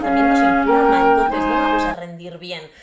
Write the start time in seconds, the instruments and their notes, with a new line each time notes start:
0.00 bassoon C#4, clarinet C#4, oboe G#4, flute F5
0.65 bassoon A#3, oboe A#4, flute G5
1.27 bassoon G#3, clarinet D#4, oboe C5, flute G#5